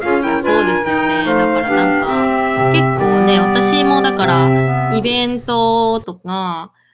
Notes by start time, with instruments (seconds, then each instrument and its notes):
0.00 double bass C#4, clarinet F4, saxophone G#4, trumpet F5
0.21 clarinet E4, saxophone A#4, trumpet G5
0.41 double bass D4, clarinet F4, saxophone B4, trumpet G#5
0.64 saxophone A#4
0.82 clarinet D#4, double bass D#4, trumpet G5
1.24 double bass A3, saxophone C5, trumpet F5
1.64 double bass B3, clarinet D4, saxophone G4
2.05 clarinet C4, double bass C4, trumpet E5
2.56 double bass C3
2.98 double bass G3, clarinet B3, trumpet D5
4.20 double bass C3, clarinet C4, trumpet E5
4.63 clarinet B3